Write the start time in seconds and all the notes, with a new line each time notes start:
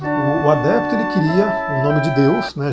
0.00 D4 F#4 D5 A5
1.25 C#4 E4 E5
1.89 G5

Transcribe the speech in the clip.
O, o, adepto ele queria o nome de Deus, né?